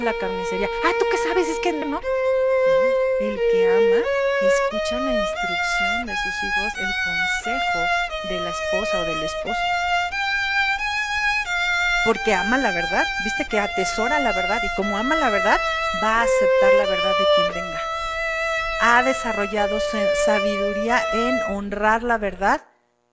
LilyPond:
\new Staff \with { instrumentName = "violin" } { \time 4/4 \tempo 4 = 89 ais'2. c''4~ | c''4 ais'4 cis''4 dis''4 | f''4 gis''4 fis''4 f''4 | dis''2 f''4 g''4 |
gis''4 f''4 g''2 | f''2 e''2 | c''4 d''4 e''2~ | e''4 d''2 e''4 | }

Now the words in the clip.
la carnicería. Ah, ¿tú qué sabes? Es que no. No, el que ama escucha la instrucción de sus hijos, el consejo de la esposa o del esposo. Porque ama la verdad, viste que atesora la verdad y como ama la verdad, va a aceptar la verdad de quien venga. Ha desarrollado sabiduría en honrar la verdad,